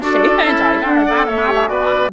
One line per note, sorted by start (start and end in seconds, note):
0.00 0.41 D4
0.00 0.43 F#4
0.00 1.05 A4
0.00 0.43 D5
0.41 0.83 C#4
0.41 0.85 E4
0.41 0.84 E5
0.84 1.27 D4
0.84 1.07 D4
0.84 1.26 F#5
1.05 1.46 A4
1.05 1.26 D5
1.27 1.69 A3
1.27 1.69 C#5
1.27 1.68 E5
1.46 1.65 G4
1.65 2.09 B3
1.65 2.07 F#4
1.65 2.09 B4
1.65 2.09 D5